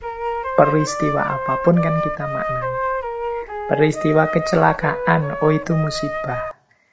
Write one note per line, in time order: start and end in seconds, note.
0.02 0.43 A#4
0.43 0.86 C5
0.86 1.28 D5
1.28 1.72 C5
1.75 2.18 D5
2.19 2.61 D#5
2.61 3.01 C5
3.01 3.45 A#4
3.47 3.91 G#4
3.92 4.55 D#5
4.55 4.77 C#5
4.80 5.21 B4
5.21 5.64 C#5
5.67 6.51 D#5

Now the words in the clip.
Peristiwa apa pun kan kita maknai. Peristiwa kecelakaan, oh itu musibah.